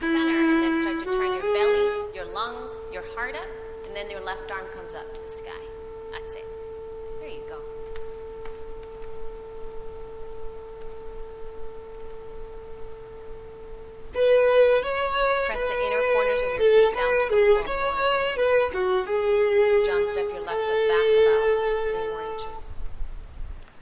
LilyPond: \new Staff \with { instrumentName = "violin" } { \time 4/4 \tempo 4 = 85 e'4. fis'8 gis'4 a'4~ | a'1~ | a'1~ | a'1~ |
a'1 | b'4 cis''4 b'4. a'8 | b'8 gis'8 cis''4 b'8 fis'8 gis'4~ | gis'4 a'2. | }